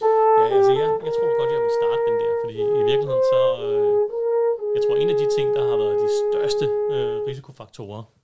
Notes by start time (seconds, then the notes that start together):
0.01 A4
0.50 G4
0.74 A4
1.02 A#4
2.54 G#4
3.06 C5
3.58 G#4
4.09 A#4
4.58 G#4